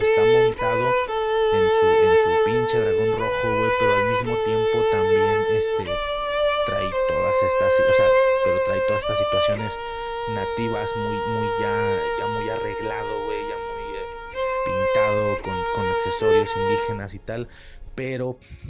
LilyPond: \new Staff \with { instrumentName = "violin" } { \time 4/4 \tempo 4 = 113 a'4 b'4 a'2~ | a'2 b'2 | a'2. d''4~ | d''4 c''2.~ |
c''4 d''4 ais'2~ | ais'1~ | ais'2. c''4~ | c''4 ais'4. a'8 ais'4 | }